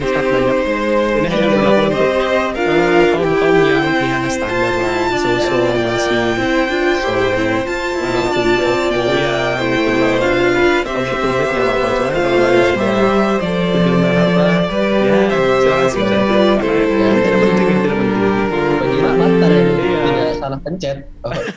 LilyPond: <<
  \new Staff \with { instrumentName = "violin" } { \time 4/4 \tempo 4 = 94 c''2 d''4 dis''4 | f''4 g''2 a''4~ | a''4 g''2. | a''2 g''2 |
f''4 e''2 f''4 | e''4 d''2. | e''4 d''4 c''2 | ais'2 a'4 ais'4 | }
  \new Staff \with { instrumentName = "violin" } { \time 4/4 g'4 c''4 b'4 c''4 | ais'4 g'4 c''2 | d''2 c''2~ | c''4 d''2 c''4~ |
c''8 b'8 c''2.~ | c''2. b'4 | c''4 b'4 a'2~ | a'8 g'8 f'8 g'4 f'4. | }
  \new Staff \with { instrumentName = "viola" } { \time 4/4 dis'2 g'2 | f'4 e'2 f'4~ | f'2 e'8 f'8 g'8 e'8 | f'2. e'4 |
f'4 g'2 f'4 | g'4 a'2 g'4~ | g'4. f'8 e'4 d'4~ | d'4. c'4 d'16 dis'16 d'4 | }
  \new Staff \with { instrumentName = "cello" } { \time 4/4 c'4 gis4 g4 c'4 | d'4 e'4 c'4 f'8 e'8 | d'8 c'8 ais4 c'8 d'8 e'8 c'8 | f'8 e'8 d'8 c'8 ais4 a4 |
d'4 c'4 b4 a4 | g4 f2 g4 | c4 g4 a8 g8 fis4 | g4 d8 dis8 f4 ais,4 | }
>>